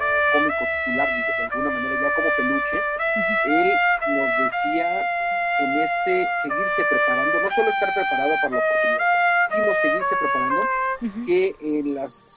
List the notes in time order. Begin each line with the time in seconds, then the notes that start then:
0.00 D5
0.49 E5
1.50 D5
2.98 E5
3.48 F5
4.00 E5
4.52 F5
6.49 D5
7.50 G5
8.51 D#5
8.98 F5
9.50 D#5
9.99 C#5
10.50 C5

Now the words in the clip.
cómico titular, de, alguna manera, ya como Peluche, él nos decía en este seguirse preparando, no solo estar preparado para la oportunidad, sino seguirse preparando, que en las,